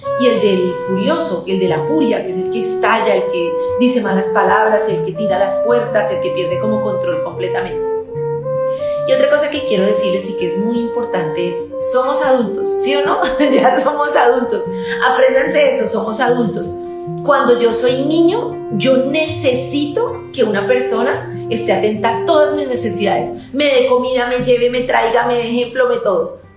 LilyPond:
\new Staff \with { instrumentName = "horn" } { \time 4/4 \tempo 4 = 82 cis''8 b'4. ais'4 fis'4 | b'4. a'4. d''4 | c''2 ais'8 a'8 ais'8 c''8 | d''4 c''4 ais'2 |
c''4 g'4 c''4 ais'4~ | ais'2 f'2~ | f'1 | g'4 f'4 g'4 f'4 | }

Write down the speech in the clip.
Y el del furioso, el de la furia, que es el que estalla, el que dice malas palabras, el que tira las puertas, el que pierde como control completamente. Y otra cosa que quiero decirles y que es muy importante es, somos adultos, ¿sí o no? ya somos adultos. Apréndanse eso, somos adultos. Cuando yo soy niño, yo necesito que una persona esté atenta a todas mis necesidades. Me dé comida, me lleve, me traiga, me dé ejemplo, me todo